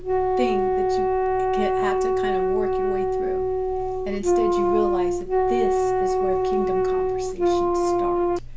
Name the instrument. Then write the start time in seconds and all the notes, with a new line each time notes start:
saxophone
0.00 F#4
4.18 F4
5.23 F#4
7.33 F4